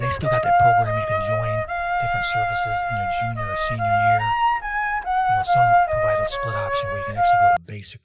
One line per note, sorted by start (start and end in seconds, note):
0.00 0.21 C#5
0.23 0.43 D#5
0.43 0.84 F5
0.84 1.67 D#5
1.67 3.35 F5
3.35 3.77 D#5
3.78 4.18 F5
4.18 4.60 A#5
4.61 5.03 G#5
5.03 5.45 F#5
5.45 5.87 F5
5.87 6.29 D#5
6.30 7.14 C#5
7.15 7.57 F5